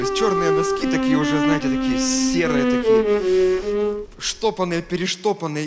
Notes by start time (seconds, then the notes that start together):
0.00 G4
0.80 C4
1.20 D4
1.59 C4
2.43 B3
2.84 A3
3.03 G#3
3.20 F#3
3.62 G#3